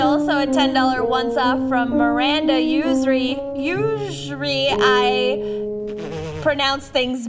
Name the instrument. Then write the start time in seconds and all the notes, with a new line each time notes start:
tuba
0.00 D4
0.46 C4
0.97 A#3
1.42 C4
1.91 D4
2.36 D#4
2.83 C4
3.28 C#4
3.75 C#3
4.71 G#3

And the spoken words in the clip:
also a $10 once off from Miranda Usury. Usually I pronounce things